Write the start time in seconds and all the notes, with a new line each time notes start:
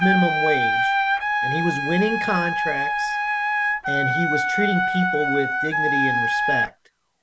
0.00 G5
1.19 G#5
3.83 F#5
5.70 G#5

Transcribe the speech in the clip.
minimum wage and he was winning contracts and he was treating people with dignity and respect.